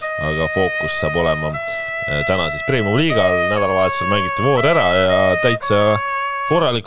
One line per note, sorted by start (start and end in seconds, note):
0.01 1.52 D#5
1.52 3.05 E5
3.08 3.55 D#5
3.55 4.56 C#5
4.56 5.07 E5
5.08 5.59 D#5
5.61 6.62 C#5